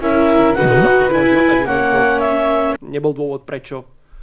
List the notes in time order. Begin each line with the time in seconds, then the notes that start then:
0.00 C#4 E4 A#4 E5
0.54 D#4 F#4 B4 F#5
1.10 E4 G#5
1.64 A#3 C#4 C#5 F#5
2.19 E5